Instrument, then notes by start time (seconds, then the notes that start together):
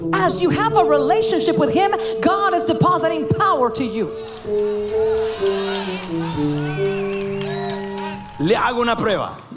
tuba
0.00 E3
0.26 F#3
0.45 D3
0.68 A3
4.45 G#3
4.90 A3
5.38 G3
5.85 F#3
6.08 E3
6.34 D3
6.76 G3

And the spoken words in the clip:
As you have a relationship with Him, God is depositing power to you. Le hago una prueba.